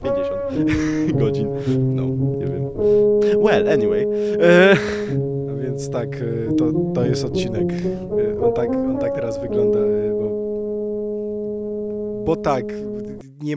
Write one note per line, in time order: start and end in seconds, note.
0.03 0.54 C#4
0.54 1.09 D#3
1.13 1.66 C#3
1.66 2.19 C3
2.19 2.74 C#3
2.77 5.08 G#3
5.08 6.46 C#3
6.46 6.73 D#3
6.73 7.01 F3
7.01 7.29 C#3
7.33 7.56 F#3
7.56 7.82 F3
7.82 8.09 F#3
8.10 8.37 G#3
8.40 8.67 A#3
8.67 8.94 C4
8.94 9.48 C#4
9.48 13.20 G#3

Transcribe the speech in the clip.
50 godzin, No. nie wiem. Well, anyway. E, A więc tak, y, to, to jest odcinek. Y, On tak, on tak teraz wygląda, bo, bo tak, nie